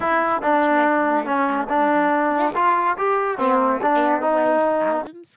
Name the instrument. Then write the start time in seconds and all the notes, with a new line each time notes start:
trombone
0.00 E4
0.42 D4
1.25 C#4
1.69 D4
2.54 F4
2.97 G4
3.38 C4
3.82 D4
4.21 D#4